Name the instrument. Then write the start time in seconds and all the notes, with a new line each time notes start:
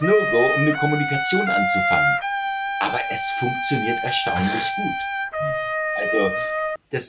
trumpet
0.00 D#5
0.74 F#5
1.46 F5
2.21 G5
5.32 D#5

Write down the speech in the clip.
No-Go, um eine Kommunikation anzufangen. Aber es funktioniert erstaunlich gut. Also, das